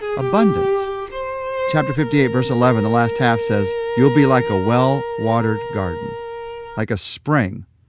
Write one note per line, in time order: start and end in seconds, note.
0.00 0.20 G#4
0.20 1.08 G4
1.11 1.96 C5
1.96 6.81 A#4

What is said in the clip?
abundance. Chapter 58, verse 11, the last half says, You'll be like a well watered garden, like a spring